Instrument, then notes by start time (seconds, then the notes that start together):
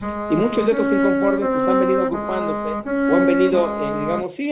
bassoon
0.01 G#3
0.71 C#4
1.41 C4
2.12 G#3
2.85 C#4
3.51 G#3